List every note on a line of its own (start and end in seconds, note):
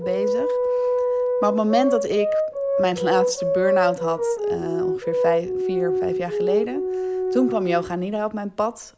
0.00 1.66 B4
1.66 2.08 C#5
2.10 2.52 D#5
2.52 2.93 C#5
2.95 3.34 B4
3.34 3.97 C#5
3.98 4.17 B4
4.17 4.37 A#4
4.37 4.58 G#4
4.59 5.01 F#4
5.01 5.42 B4
5.42 6.25 F#4
6.27 6.68 G#4
6.68 7.93 F#4